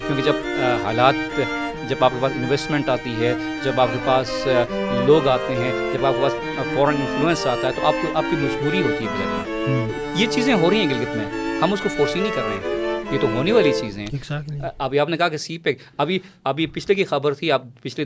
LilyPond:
<<
  \new Staff \with { instrumentName = "violin" } { \time 4/4 \tempo 4 = 138 dis''4 f''4 g''4 f''4 | g''2.~ g''16 f''8 g''16~ | g''4.~ g''16 dis''4 d''4 dis''16~ | dis''8. f''4 d''4 g''4 a''16~ |
a''8. ais''4 a''4 g''4 fis''16~ | fis''8. e''4 cis''4 fis''4~ fis''16~ | fis''2 a''4 fis''4 | e''4 d''4 e''4 c''4 | }
  \new Staff \with { instrumentName = "violin" } { \time 4/4 ais'1~ | ais'1~ | ais'8. dis''8 d''8 c''4 b'4 c''16~ | c''4.~ c''16 ais'2 dis''16~ |
dis''8. d''4 c''4 ais'8 a'8.~ | a'8. b'4 a'2~ a'16~ | a'2.~ a'8 d''8 | cis''4 gis'8 a'8 b'4 a'4 | }
  \new Staff \with { instrumentName = "viola" } { \time 4/4 g'4 f'4 dis'4 d'4 | dis'1~ | dis'8. d'4 dis'8 f'8 g'4~ g'16~ | g'8. f'2 dis'8 d'8 c'16~ |
c'8. g'8 f'8 dis'4 e'4 d'16~ | d'8. b4 e'4 d'4~ d'16~ | d'2 e'4 d'8 a'8~ | a'8 g'8 f'4 e'2 | }
  \new Staff \with { instrumentName = "cello" } { \time 4/4 dis'4 d'4 dis'4 ais4 | dis2~ dis8. dis'4~ dis'16~ | dis'16 d'8 c'8 b8 c'4 g4 c'16~ | c'16 ais8 a4 ais4 dis4 a16~ |
a8. ais4 c'4 cis'4 d'16~ | d'8. gis4 a4 d4~ d16~ | d8. d'4~ d'16 cis'4 d'4 | a4 b16 a8. gis4 a4 | }
>>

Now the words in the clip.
کیونکہ جب حالات جب آپ کے پاس انویسٹمنٹ آتی ہے جب آپ کے پاس لوگ آتے ہیں جب آپ کے پاس فورن انفلوئنس آتا ہے تو آپ کو آپ کی مجبوری ہوتی ہے بدلنا۔ یہ چیزیں ہو رہی ہیں گلگت میں۔ ہم اس کو فورسی نہیں کر رہے ہیں۔ یہ تو ہونے والی چیزیں ہیں۔ ابھی آپ نے کہا کہ سی پیک ابھی ابھی پچھلے کی خبر تھی آپ پچھلے